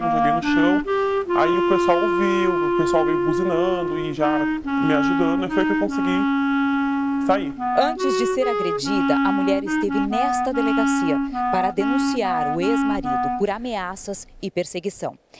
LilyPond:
\new Staff \with { instrumentName = "clarinet" } { \time 4/4 \tempo 4 = 143 ais4 d'4 g'4 f'4~ | f'1~ | f'2 dis'4 cis'4~ | cis'4 dis'4 cis'2~ |
cis'2 b4 fis'4 | gis'4 cis'2 dis'8 cis'8 | b4 cis'2 b4 | cis'4 b4 cis'4 b4 | }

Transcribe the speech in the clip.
me joguei no chão. Aí o pessoal ouviu, o pessoal veio buzinando e já me ajudando, e foi que eu consegui sair. Antes de ser agredida, a mulher esteve nesta delegacia para denunciar o ex-marido por ameaças e perseguição.